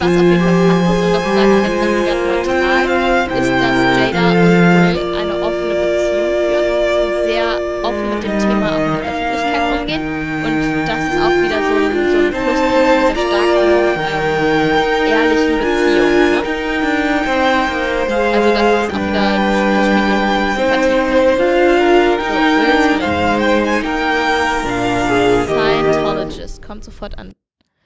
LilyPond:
<<
  \new Staff \with { instrumentName = "violin" } { \time 4/4 \tempo 4 = 73 gis''2. g''8 f''8 | g''4 f''4 d''2~ | d''2 dis''4 f''4 | g''2. a''4 |
ais''8 g''2~ g''8 gis''4 | g''2 f''4 g''4~ | g''2 f''4 g''4 | f''8 g''16 gis''16 g''4 f''4 dis''4 | }
  \new Staff \with { instrumentName = "violin" } { \time 4/4 c''1~ | c''8 ais'8 a'4 ais'2~ | ais'1~ | ais'2. c''4 |
d''4 ais'2.~ | ais'4 c''2 b'4~ | b'4 c''4. ais'4. | c''4 ais'4. gis'8 g'4 | }
  \new Staff \with { instrumentName = "viola" } { \time 4/4 f'8 g'8 gis'8 g'8 f'2 | e'4 f'2.~ | f'2 dis'4. d'8 | dis'4. f'8 g'8 f'8 dis'4 |
f'4 dis'2 f'4 | dis'2 gis'4 d'4~ | d'4 dis'4 f'4 dis'8 d'8 | dis'2 d'4 ais4 | }
  \new Staff \with { instrumentName = "cello" } { \time 4/4 f4. g8 gis8 ais8 c'4 | c4 f4 ais2~ | ais4. gis8 g8 dis8 ais4 | dis2 dis'8 d'8 c'4 |
ais4 dis4 dis'4 d'4 | dis'8 d'8 c'8 ais8 gis4 g4~ | g4 c'4 d'4 dis'4 | gis4 ais4 ais,4 dis4 | }
>>